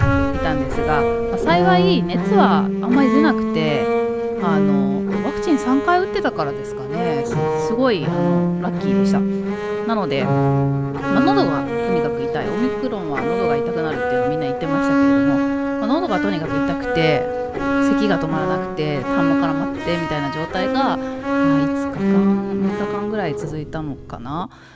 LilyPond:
\new Staff \with { instrumentName = "double bass" } { \time 4/4 \tempo 4 = 82 cis'8 c'8 ais4 f4 g4 | a4 ais4 g4 gis4~ | gis4. ais8 dis4 f4 | g4 gis4 cis4 cis'4 |
ais4 gis4 ais4 b4 | cis'2 d'8 cis'8 b4 | cis'4 fis4 cis'4 dis'4 | c'4 cis'4 g4 gis4 | }